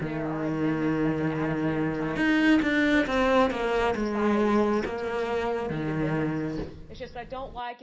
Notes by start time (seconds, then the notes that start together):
0.00 D#3
2.16 D#4
2.61 D4
3.06 C4
3.50 A#3
3.95 G#3
4.84 A#3
5.70 D#3